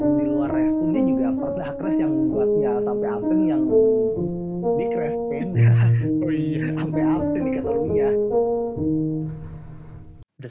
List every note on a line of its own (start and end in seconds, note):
0.00 0.46 D4
0.48 0.93 D#4
0.93 1.37 C4
1.37 1.83 C#4
1.83 2.29 D#4
2.31 3.21 G#3
3.21 3.68 D#4
3.69 4.15 A3
4.16 4.62 F3
4.62 5.54 A#3
5.54 6.00 A#2
6.00 6.92 D#3
6.92 7.15 D#4
7.18 7.40 D4
7.40 7.63 C4
7.64 7.87 A#3
7.88 8.30 G#3
8.30 8.76 A#3
8.77 9.23 D#3